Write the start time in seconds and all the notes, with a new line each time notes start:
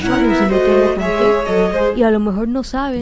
0.00 C#4 E4 A#4 F#5
0.24 B3 E5
0.48 A3 F#4 C5 D#5
0.97 G#3 G#4 C#5 E5
1.44 F#3 A4 D#5
1.71 G#3 G#4 C5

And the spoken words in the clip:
shutters y no tengo con qué. Y a lo mejor no saben.